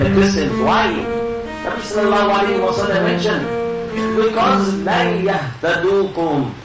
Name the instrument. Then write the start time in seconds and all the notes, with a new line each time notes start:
double bass
0.01 G3
0.48 A3
1.00 A#3
1.45 D#4
1.93 A3
2.44 A#3
2.90 F3
3.41 A#3
3.90 A3
4.41 G3
4.89 F3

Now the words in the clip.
the Christians. Why? Nabi sallallahu alayhi wa sallam mentioned, because لَن يَهْتَدُوكُمْ